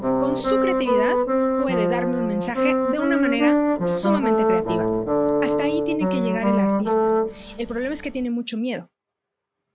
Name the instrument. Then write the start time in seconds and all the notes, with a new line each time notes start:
bassoon
0.00 C3
0.42 C4
0.84 B3
1.26 C4
1.67 F3
2.54 C4
2.96 C#4
3.38 D4
3.79 F3
4.02 G3
4.20 A3
4.64 A2
5.05 D3
5.99 F#3
6.40 G3
6.84 A3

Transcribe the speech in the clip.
con su creatividad, puede darme un mensaje de una manera sumamente creativa. Hasta ahí tiene que llegar el artista. El problema es que tiene mucho miedo.